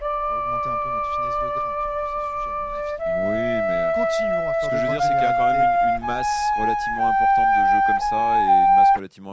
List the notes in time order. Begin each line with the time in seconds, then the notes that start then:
0.00 D5
2.98 E5
4.98 F5
6.01 G#5
6.98 G5
7.99 G#5
8.47 G5